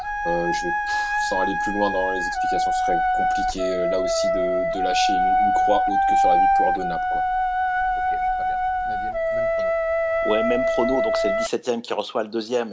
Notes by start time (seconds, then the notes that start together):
0.00 G#5
2.33 F#5
3.56 E5
4.74 F#5
5.89 G5
6.77 F#5
9.12 E5